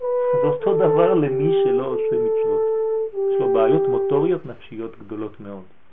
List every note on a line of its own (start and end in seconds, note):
0.00 0.59 B4
0.59 1.23 A4
1.24 1.87 G4
1.88 3.12 A4
3.12 4.39 G4